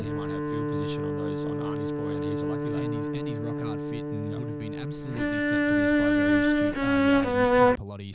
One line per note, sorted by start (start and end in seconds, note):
0.00 5.17 D3
5.17 6.72 D4
6.75 7.23 C#4
7.23 7.75 B3